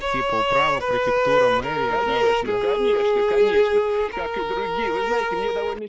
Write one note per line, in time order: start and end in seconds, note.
0.00 0.80 C#5
0.80 1.62 B4
1.63 2.45 A#4
2.45 4.09 G#4
4.11 5.76 A#4